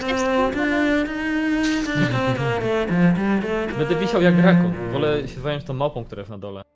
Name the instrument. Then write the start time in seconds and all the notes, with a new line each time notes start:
cello
0.00 C4
0.53 D4
1.06 D#4
1.85 D4
2.11 C4
2.35 A#3
2.61 A3
2.89 F3
3.16 G3
3.42 A3
3.71 A#3
4.20 F3
4.72 A#2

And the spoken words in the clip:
Weź nie wspominaj. Będę wisiał jak rakun. Wolę się zająć tą małpą, która jest na dole.